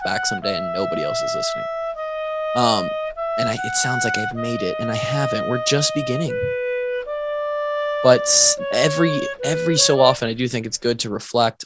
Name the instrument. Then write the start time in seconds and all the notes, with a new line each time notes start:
clarinet
0.00 F#5
0.41 E5
1.95 D#5
3.15 E5
3.55 F#5
4.34 D#5
6.26 B4
7.05 D5
8.57 C#5
9.39 B4
9.78 C#5
9.95 D5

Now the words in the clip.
back someday and nobody else is listening. Um, and I, it sounds like I've made it, and I haven't. We're just beginning. But every every so often, I do think it's good to reflect